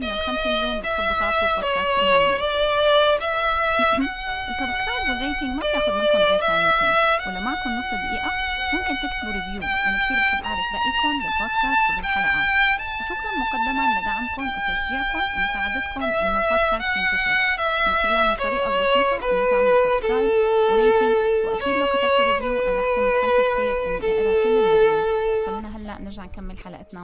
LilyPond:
\new Staff \with { instrumentName = "violin" } { \time 4/4 \tempo 4 = 75 dis''4 e''4 cis''4 d''4 | e''4 fis''2 d''4 | e''4 fis''2. | g''4 ais''4 a''4 g''4 |
a''2 g''2 | e''4 fis''4 e''4 cis''4 | b'4 a'2 cis''4 | b'2 a'2 | }